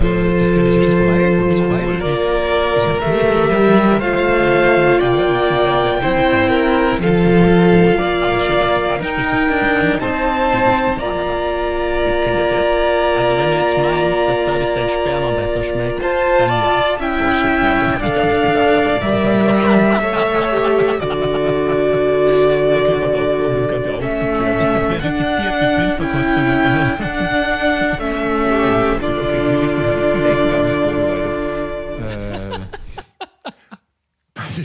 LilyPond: <<
  \new Staff \with { instrumentName = "violin" } { \time 4/4 \tempo 4 = 60 c''2 d''4 e''4 | f''4 g''2 f''4~ | f''4 g''4 a''4 ais''4~ | ais''1 |
a''4 g''4 f''4 e''4~ | e''4 d''2. | e''4 fis''4 g''4 fis''4 | e''4 d''2. | }
  \new Staff \with { instrumentName = "violin" } { \time 4/4 a'2 ais'2 | c''4 d''4 c''8 ais'8 a'4 | d''4 ais'4 c''4 d''4~ | d''1 |
c''8 d''8 e''4 d''2 | cis''4 a'2.~ | a'1~ | a'8 g'8 f'2. | }
  \new Staff \with { instrumentName = "viola" } { \time 4/4 f'2. g'4 | f'2 e'4 f'4~ | f'4 dis'2 f'4~ | f'1~ |
f'4 e'4 a'4 ais'4 | a'8 g'8 fis'2. | cis'4 d'4 e'4 d'4 | cis'4 d'2. | }
  \new Staff \with { instrumentName = "cello" } { \time 4/4 f2 ais4 a8 g8 | a4 ais4 c'4 f4 | ais4 dis'8 d'8 c'4 ais4~ | ais1 |
f'4 cis'4 d'4 g4 | a4 d2. | a4 d'4 cis'4 d'4 | a4 d2. | }
>>